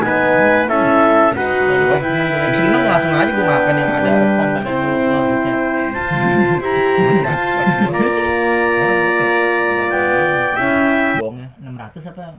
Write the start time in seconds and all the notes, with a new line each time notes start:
0.00 B3 D#4 B4 G#5
0.67 C#4 E4 A4 E5
1.35 D#4 F#4 B4 F#5
2.00 E4 G5
3.31 B3 D4
3.99 G3
4.63 C4 E4 C5
5.93 F4 A5
6.60 E4 G4 A#5
7.23 F4 A5
7.92 A#3 D5 A#5
9.90 B3 G5
10.55 C#4 E4 E5